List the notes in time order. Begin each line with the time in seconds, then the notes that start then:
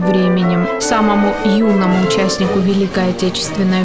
0.00 B3 D4 F#4 D5
0.19 G4 B4
0.40 C#4 F#4 A4 E5
0.60 E4
0.80 D4 F#5
0.97 C#4
1.21 B3 D5
1.39 A3 C#5
1.59 G#3 E4 B4 E5
1.80 E3 D4 G#4
1.98 A3 C4 A4
2.20 F#3 D5
2.38 G#3 B3 B4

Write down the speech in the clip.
временем. Самому юному участнику Великой Отечественной